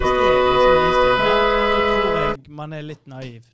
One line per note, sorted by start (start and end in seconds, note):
0.00 1.17 B3
0.00 1.17 F#4
0.00 2.34 B4
0.00 1.16 D#5
1.16 2.34 G#3
1.16 2.36 G#4
1.16 2.34 E5